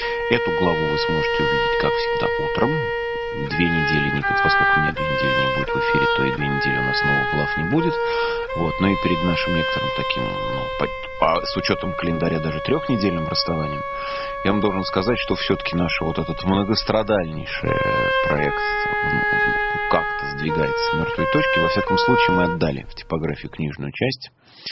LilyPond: \new Staff \with { instrumentName = "oboe" } { \time 4/4 \tempo 4 = 85 ais'1~ | ais'4 gis'4 g'4 c''4 | ais'4 gis'2 ais'4 | c''1 |
cis''1~ | cis''1~ | cis''4 c''4 gis'2~ | gis'4 ais'4 c''4 ais'4 | }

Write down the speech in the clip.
Эту главу вы сможете увидеть, как всегда, утром две недели, поскольку у меня две недели не будет в эфире, то и две недели у нас новых глав не будет. Вот. Но и перед нашим некоторым таким, ну, по, а с учетом календаря даже трехнедельным расставанием, я вам должен сказать, что все-таки наш вот этот многострадальнейший проект ну, как-то сдвигается с мертвой точки. Во всяком случае, мы отдали в типографию книжную часть.